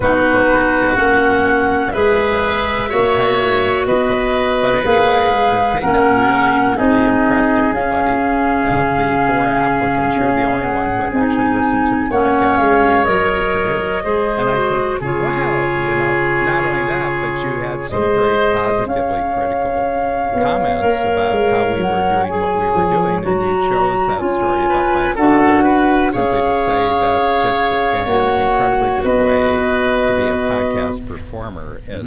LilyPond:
<<
  \new Staff \with { instrumentName = "flute" } { \time 4/4 \tempo 4 = 62 b'4 fis''4 e''2 | dis''4 f''4 fis''4 dis''4 | f''2. fis''8 gis''8~ | gis''8 fis''8 f''8 dis''2 cis''8~ |
cis''2~ cis''8 dis''4 f''8~ | f''2~ f''8 fis''8 gis''4 | ais''4 gis''4 fis''4 f''4~ | f''4 fis''4 dis''2 | }
  \new Staff \with { instrumentName = "oboe" } { \time 4/4 fis'2 b'4 cis''4 | b'2 ais'4 gis'4~ | gis'1~ | gis'8 cis''2 c''4 gis'8~ |
gis'2~ gis'8 c''4 cis''8~ | cis''1~ | cis''4. b'8 a'8 b'8 cis''4~ | cis''2 b'2 | }
  \new Staff \with { instrumentName = "clarinet" } { \time 4/4 dis'4 cis'4 gis'4 fis'4~ | fis'4 gis'4 cis'4 dis'4 | cis'2.~ cis'8 dis'8~ | dis'8 cis'4 ais'4 gis'8 fis'8 f'8~ |
f'2~ f'8 gis'4.~ | gis'4. ais'4. gis'4 | fis'4 f'4 fis'4 gis'4~ | gis'4 fis'2. | }
  \new Staff \with { instrumentName = "tuba" } { \time 4/4 b4 ais4 gis4 ais4 | b4 ais8 gis8 ais4 c'4 | cis'4 cis4. cis'4 c'8~ | c'8 ais8 gis8 fis4 gis4 cis8~ |
cis2~ cis8 gis4 cis'8~ | cis'4 b8 ais8 gis8 fis4 f8 | fis4 cis'4 d'4 cis'4~ | cis'4 ais4 b2 | }
>>